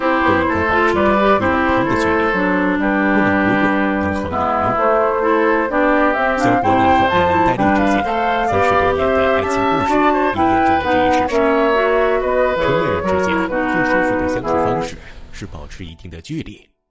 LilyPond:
<<
  \new Staff \with { instrumentName = "flute" } { \time 4/4 \tempo 4 = 129 c''2 d''4 c''4~ | c''2 b'2~ | b'2~ b'16 c''4.~ c''16~ | c''16 d''4 e''8 f''8 g''4 a''8.~ |
a''16 g''8 f''2~ f''8 e''8.~ | e''16 a''2 g''4 fis''8.~ | fis''16 e''2 dis''8. cis''4~ | cis''4 b'2 gis'4 | }
  \new Staff \with { instrumentName = "oboe" } { \time 4/4 g'4 a'4 b'4 g'4 | a'2 g'2~ | g'4~ g'16 e'2 a'8.~ | a'16 g'2 c''4.~ c''16~ |
c''16 b'4 c''4 d''4 c''8.~ | c''16 e''4 d''8 c''8 b'4.~ b'16~ | b'16 cis''2 b'4.~ b'16 | ais'4 fis'2 e'4 | }
  \new Staff \with { instrumentName = "clarinet" } { \time 4/4 e'4. f'4 g'8 e'4~ | e'4 d'2.~ | d'4~ d'16 b4 a4 e'8.~ | e'16 d'4 c'8 d'8 e'4 f'8 e'16~ |
e'16 d'4 a'4 g'4.~ g'16~ | g'4~ g'16 fis'4 e'4 dis'8.~ | dis'16 cis'4 fis'4.~ fis'16 gis'4 | fis'8 e'8 dis'2 b4 | }
  \new Staff \with { instrumentName = "bassoon" } { \time 4/4 c'8 b8 a4 g4 c'4 | a4 fis4 g2~ | g4~ g16 gis4 a4.~ a16~ | a16 b4 c'4 c4 f8.~ |
f16 g4 a4 b4 c'8.~ | c'16 cis'4 d'4 e'4 b8.~ | b16 ais2 b8. e4 | fis4 b,2 e4 | }
>>